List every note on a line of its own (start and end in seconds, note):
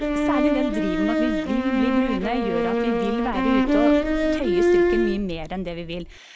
0.00 0.71 D4
0.71 1.45 D#4
1.45 2.20 C4
2.22 3.33 A#3
3.33 3.67 C4
3.67 4.03 D4
4.03 4.40 D#4
4.43 5.17 F4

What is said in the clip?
Særlig den driven med at vi vil bli brune, gjør at vi vil være ute og tøye strikken mye mer enn det vi vil.